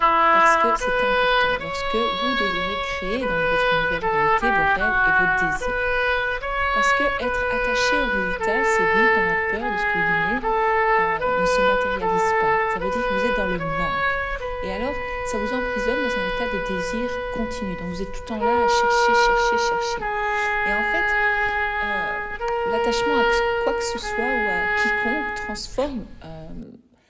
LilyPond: \new Staff \with { instrumentName = "oboe" } { \time 4/4 \tempo 4 = 75 e'4 b'4 cis''2 | b'4 a'8 g'8 fis'4 b'4 | cis''4 b'4. a'4. | gis'4 a'4 b'4 a'4 |
b'4 cis''4 b'2~ | b'2. ais'4~ | ais'4 gis'2. | ais'2 gis'2 | }